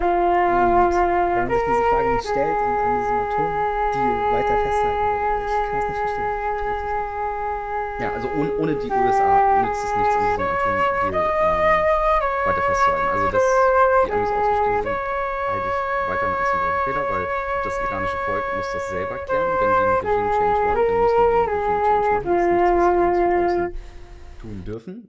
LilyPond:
\new Staff \with { instrumentName = "flute" } { \time 4/4 \tempo 4 = 81 f'2 ais'4 gis'4~ | gis'1~ | gis'1 | g'4 gis'4 cis''4 dis''4~ |
dis''8 cis''4. c''4 gis'4 | cis''1~ | cis''2 c''4 gis'4 | ais'4 gis'4 f'2 | }